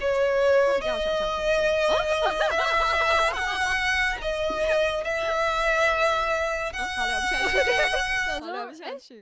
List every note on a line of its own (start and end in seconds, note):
0.00 0.81 C#5
0.81 2.50 D#5
2.50 3.33 E5
3.33 4.17 F#5
4.21 5.04 D#5
5.04 6.73 E5
6.73 8.40 F#5